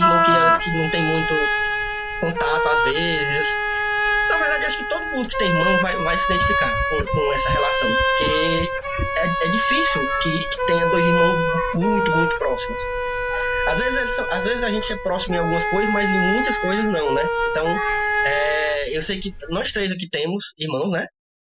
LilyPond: \new Staff \with { instrumentName = "oboe" } { \time 4/4 \tempo 4 = 102 e'4 gis'2. | ais'4 gis'2.~ | gis'4 c''4 cis''2 | c''2. cis''4~ |
cis''2 b'2 | ais'4 b'2.~ | b'2 gis'2~ | gis'4 ais'4 gis'2 | }